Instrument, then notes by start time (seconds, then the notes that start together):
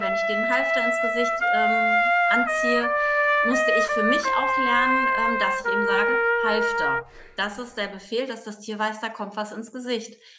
trumpet
0.00 E5
1.41 F5
2.46 D#5
2.82 D5
3.51 D#5
3.88 D5
4.24 C5
5.64 A#4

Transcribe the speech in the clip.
Wenn ich den Halfter ins Gesicht ähm, anziehe, musste ich für mich auch lernen, ähm, dass ich eben sage, Halfter. Das ist der Befehl, dass das Tier weiß, da kommt was ins Gesicht,